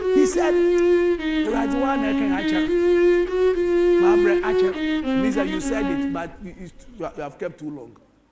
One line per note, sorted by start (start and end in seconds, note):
0.00 0.29 F#4
0.33 1.18 F4
1.18 1.48 D#4
1.50 2.38 C#4
2.38 2.67 D#4
2.67 3.26 F4
3.27 3.54 F#4
3.54 4.42 F4
4.42 4.71 F#4
4.74 5.03 D#4
5.03 5.32 C4
5.33 5.46 C#4
5.46 5.60 D#4
5.60 6.19 C#4